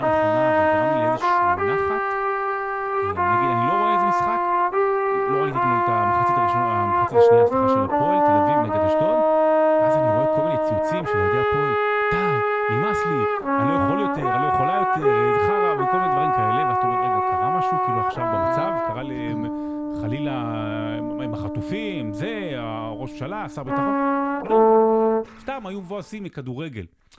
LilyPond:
\new Staff \with { instrumentName = "trombone" } { \time 4/4 \tempo 4 = 76 dis'4. f'8 g'2 | f'2 g'4 f'4~ | f'4 ais8 c'8 d'4 dis'4~ | dis'2 gis'2~ |
gis'4 cis'4 fis'4 gis'4 | fis'2. e'4 | d'1~ | d'2 cis'4 a4 | }